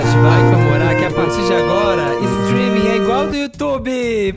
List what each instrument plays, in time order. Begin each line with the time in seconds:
0.00 double bass A#2, clarinet D4, saxophone F4, violin A#4
0.55 clarinet D#4, violin C5
1.11 double bass A#3, clarinet F4, saxophone A#4, violin D5
2.21 double bass G3, clarinet G4, violin D#5